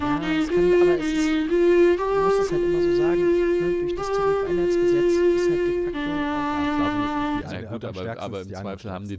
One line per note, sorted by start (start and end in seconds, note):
0.00 0.21 D4
0.21 0.46 D#4
0.50 0.98 F4
0.98 1.47 D#4
1.49 1.97 F4
1.97 2.47 G4
2.49 3.97 F4
3.97 4.46 G4
4.46 5.93 F4
5.93 7.42 D4